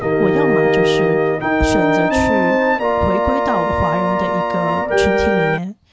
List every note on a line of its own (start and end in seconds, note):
0.00 1.41 D#3
0.00 1.40 A#3
0.00 1.40 G4
0.00 1.40 D#5
1.40 2.80 D#4
1.40 1.76 D#4
1.40 2.10 A#4
1.40 2.10 G5
1.76 2.09 D4
2.09 2.79 C4
2.09 2.78 C5
2.09 2.79 A5
2.78 4.88 A#3
2.78 4.87 F4
2.78 5.57 D5
2.78 4.88 A#5
4.87 5.58 G3
4.87 5.57 A#4
4.87 5.58 G5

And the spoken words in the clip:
我要么就是选择去回归到华人的一个群体里面